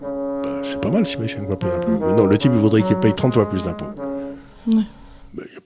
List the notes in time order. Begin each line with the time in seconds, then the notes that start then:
0.00 C#3
1.60 F3
1.98 D#3
2.39 C#3
2.77 F#3
3.16 G#3
3.95 C#3